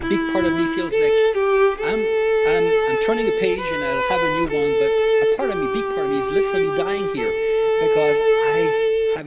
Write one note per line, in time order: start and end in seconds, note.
0.02 0.90 E4
0.90 1.34 A4
1.34 1.77 G4
1.77 3.57 A4
3.57 4.47 B4
4.49 5.38 A4
5.39 7.16 G4
7.16 9.18 A4